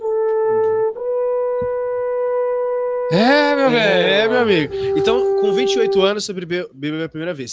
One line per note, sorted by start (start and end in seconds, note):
0.00 0.94 A4
0.95 3.75 B4
3.75 4.69 A4
4.69 6.09 G4